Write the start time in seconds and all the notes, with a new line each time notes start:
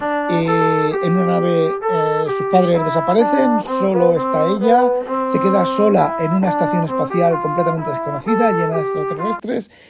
0.00 D4
0.47 A4
0.91 G4
1.81 A4
2.26 G4
2.75 E4
3.18 D4
3.66 C4
3.92 B3
4.14 C4
4.59 B3
5.06 C4
5.96 E4
6.44 D4
6.87 C4
7.10 G4
7.32 F4
7.77 E4
8.26 A4
8.72 G4
9.18 F4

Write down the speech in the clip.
eh, en una nave eh, sus padres desaparecen, solo está ella, se queda sola en una estación espacial completamente desconocida, llena de extraterrestres,